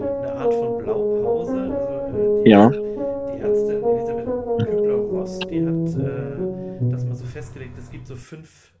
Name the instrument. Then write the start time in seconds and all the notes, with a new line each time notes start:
tuba
0.00 C#4
0.40 A#3
0.85 G#3
1.24 A#3
1.47 C4
1.69 C#4
2.12 G#3
2.96 C#4
3.41 G#3
3.82 A#3
4.26 B3
4.46 A#3
4.65 G#3
5.09 F#3
5.50 E3
5.96 C#3
6.37 F#3
6.79 B2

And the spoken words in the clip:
eine Art von Blaupause. Also äh, die, ja. die Ärztin Elisabeth Kübler-Ross, die hat äh, das mal so festgelegt, es gibt so fünf